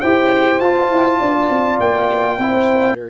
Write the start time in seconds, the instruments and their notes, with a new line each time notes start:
0.00 tuba E4, trombone G4, horn C5, trumpet G5
0.59 tuba F4, trombone F4, trumpet A5
0.90 tuba E4
1.18 tuba D4, horn D5
1.49 tuba C4
1.79 tuba A#3, trumpet G5
2.38 tuba C4, trombone E4, horn C5